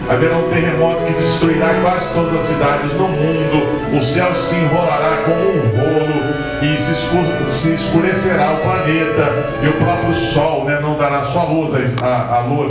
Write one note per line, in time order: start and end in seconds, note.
0.00 0.97 B2
0.00 0.96 D#4
0.00 0.96 F#4
0.00 1.90 B4
0.96 1.42 E3
0.96 4.74 E4
0.96 1.41 G#4
1.41 1.90 F#3
1.41 1.89 A4
1.90 2.87 G#3
1.90 2.85 B4
1.90 2.87 E5
2.87 3.35 A3
2.87 4.27 A4
2.87 3.82 C#5
3.36 3.79 B3
3.79 4.75 C#4
3.79 5.71 E5
4.27 4.75 B4
4.74 5.71 A3
4.74 6.64 A4
4.74 5.74 C#5
5.71 6.19 D4
5.71 8.57 D5
5.71 7.62 F#5
6.19 6.66 C#4
6.68 7.15 B3
6.68 8.58 B4
7.16 7.62 A3
7.62 8.57 G3
7.62 9.52 E5
8.57 10.47 A3
8.57 9.51 A4
8.57 10.47 C#5
9.51 10.46 E4
9.51 10.47 G5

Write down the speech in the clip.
haverá um terremoto que destruirá quase todas as cidades no mundo, o céu se enrolará como um rolo e se, escurecerá o planeta, e o próprio sol né, não dará sua luz, a, a lua